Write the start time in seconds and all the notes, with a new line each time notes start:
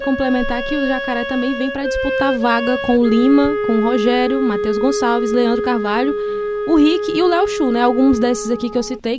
0.00 C#5
1.81 C5
2.39 C#5
3.00 G#4